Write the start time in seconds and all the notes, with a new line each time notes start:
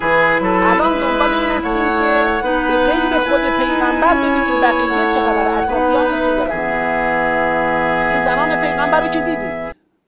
0.00 E3 E4 G#4 B4
0.40 F#3 A4
0.80 G#3 B4 E5
1.62 A3 C#5 F#5
2.41 B3 D#4 B4
3.24 E4 G#5
3.67 D#4
4.05 C#4 C#5
4.45 B3
4.87 A3 F#5
5.66 B3 D#4 B4
6.09 E5
6.48 E3 B3 G#4